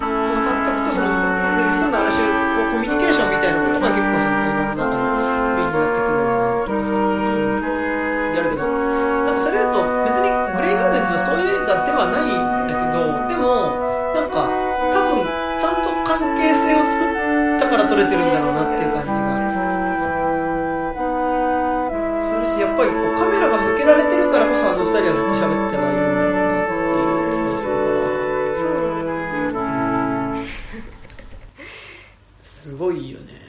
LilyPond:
<<
  \new Staff \with { instrumentName = "flute" } { \time 4/4 \tempo 4 = 63 a'1 | ais'4 c''4 cis''4 ais'4 | b'4 cis''4 dis''4 cis''4 | dis''2~ dis''8 e''8 fis''4 |
gis''4 a''4 fis''2 | g''2 fis''4 e''4 | cis''4 d''4 cis''4 d''4 | cis''4 b'2 a'4 | }
  \new Staff \with { instrumentName = "oboe" } { \time 4/4 e'4 fis'4 g'4 fis'4 | g'4 f'2 ais'4 | gis'4 fis'2.~ | fis'2. b'4~ |
b'4 a'2 b'4~ | b'1 | a'4. gis'8 a'2~ | a'2~ a'8 gis'8 e'4 | }
  \new Staff \with { instrumentName = "clarinet" } { \time 4/4 cis'4. d'8 e'4 d'4~ | d'4 c'4 ais4 dis'4~ | dis'4 cis'4 b4 ais4 | b2. fis'8 dis'8 |
e'2 d'2 | e'2 dis'4 e'4~ | e'4 d'4 e'4 d'4 | e'4 fis'4 e'8. d'16 cis'4 | }
  \new Staff \with { instrumentName = "bassoon" } { \time 4/4 a8 gis8 fis4 cis4 d4 | g4 a4 ais4 g4 | gis4 ais4 b4 fis4 | b,2 b4 dis'8 b8 |
e'4 cis'4 d'8 cis'8 b8 a8 | g8 fis8 e4 b4 gis4 | a4 b4 a8 g8 fis4 | e4 d4 e4 a,4 | }
>>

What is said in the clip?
その監督とその映ってる人のある種こうコミュニケーションみたいなことが結構その映画の中のメインになってくるようなものとかさなんかそのやるけどなんかそれだと別にグレイガーデンズはそういう映画ではないんだけど、うん。でもなんか多分ちゃんと関係性を作ったから撮れてるんだろうなっていう感じがするしやっぱりこうカメラが向けられてるからこそあの二人はずっと喋ってはいるんだろうなっていう気がするから。にそうなのかね。うん。すごいよね。